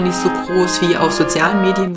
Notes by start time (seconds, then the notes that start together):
0.00 G#2 C4 D#4 G#4
0.45 G#3 D#4 G#4 C5
0.93 G3 F4 D5
1.18 F3
1.37 G3 A#3 A#4 D#5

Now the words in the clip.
nicht so groß wie auf sozialen Medien,